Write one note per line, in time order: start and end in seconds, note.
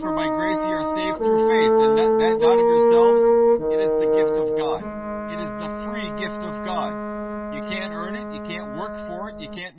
0.00 1.18 D#4
1.18 2.38 A3
2.38 3.58 A#3
3.58 4.78 D#3
4.78 9.58 G#3